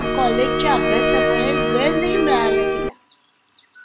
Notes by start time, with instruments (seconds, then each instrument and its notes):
0.00 cello D#3, viola A#3, violin F#4 D#5
2.10 violin G4